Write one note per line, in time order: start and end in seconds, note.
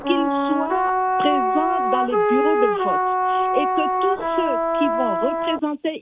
0.00 0.69 C#4
0.69 2.09 F#4
2.11 2.78 G#4
2.78 4.18 F#4
4.20 5.59 E4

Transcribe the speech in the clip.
qu'ils soient présents dans les bureaux de vote et que tous ceux qui vont représenter,